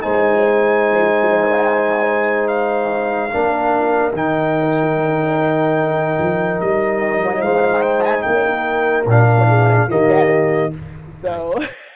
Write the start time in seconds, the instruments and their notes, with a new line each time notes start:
0.00 tuba G#3, trombone D#4, horn C5, trumpet G#5
2.47 trumpet F5
3.29 tuba A#3, trombone D4, horn A#4
4.12 tuba D#3, trombone D#4, trumpet G5
6.19 tuba F3
6.60 tuba G3, trumpet D#5
7.41 tuba G#3, horn C5, trumpet F5
7.82 trumpet G5
8.04 trumpet G#5
8.22 tuba A#3, trumpet G5
8.28 horn A#4
9.05 tuba A#2, trombone D4, trumpet F5
9.48 horn G#4
9.88 tuba D#3, trombone A#3, horn G4, trumpet D#5